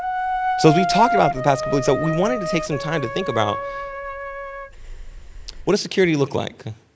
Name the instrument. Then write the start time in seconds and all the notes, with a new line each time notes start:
flute
0.00 F#5
0.65 F5
1.33 D#5
2.69 C#5